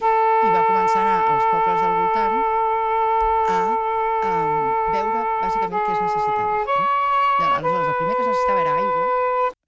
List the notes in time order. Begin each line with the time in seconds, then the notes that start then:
0.00 A4
5.69 G#4
6.65 C#5
7.61 B4